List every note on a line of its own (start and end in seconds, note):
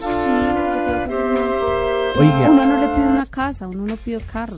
0.00 1.09 D4
0.00 1.07 F4
0.00 0.54 A4
0.00 1.07 F5
0.54 1.08 B4
1.07 1.59 C4
1.07 2.14 G4
1.07 3.20 C5
1.07 2.14 E5
1.59 2.13 A#3
2.14 3.20 A3
2.14 2.68 C4
2.14 3.20 F5
2.71 3.20 D4